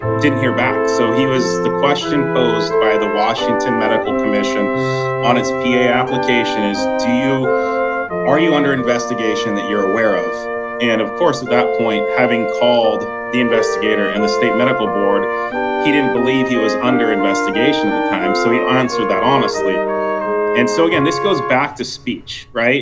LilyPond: <<
  \new Staff \with { instrumentName = "trumpet" } { \time 4/4 \tempo 4 = 89 a'2. b'4 | c''4 d''4 e''2~ | e''8 f''8 g''2 f''4 | dis''4 d''2.~ |
d''4 f''2 d''4~ | d''8 dis''8 f''4 d''4 g''4 | dis''4 f''4 g''4 f''8 dis''8 | cis''4 dis''8 cis''8 c''4 cis''4 | }
  \new Staff \with { instrumentName = "horn" } { \time 4/4 e'2 a'4 gis'4 | a'4 g'2.~ | g'2 c''2 | a'4 ais'2.~ |
ais'4 c''2 ais'4~ | ais'4 c''4 ais'4 g'4~ | g'8 c''8 ais'2 a'4 | ais'2 gis'2 | }
  \new Staff \with { instrumentName = "trombone" } { \time 4/4 c'2. e'4~ | e'4 d'4 c'2~ | c'4 d'4 dis'4 c'4 | f'1~ |
f'1 | g'4 f'2 d'4 | dis'8 gis'8 g'8 f'8 dis'8 d'8 c'4 | f'4 dis'2 f'4 | }
  \new Staff \with { instrumentName = "tuba" } { \time 4/4 a,4 a4 f4 e4 | a4 b4 c'4 c4 | c'4 b4 c'4 a4 | f4 ais2.~ |
ais4 a2 ais4 | a8 g8 a4 ais4 b4 | c'4 d'4 dis'4 f'4 | ais8 gis8 g4 gis4 cis4 | }
>>